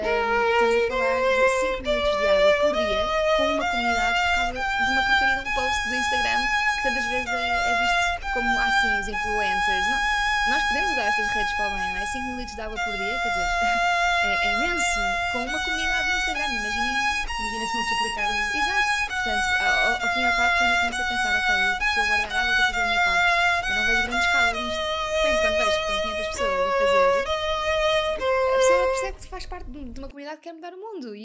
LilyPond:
\new Staff \with { instrumentName = "violin" } { \time 4/4 \tempo 4 = 66 ais'4 c''4 d''4 dis''4 | f''4 g''4 gis''2 | f''4 g''4 gis''2~ | gis''2 f''2~ |
f''4 fis''4 gis''4 ais''4 | gis''4 fis''4 f''4 fis''4 | gis''8 fis''8 f''4 fis''8 f''8 dis''4~ | dis''4 cis''4 dis''4 c''4 | }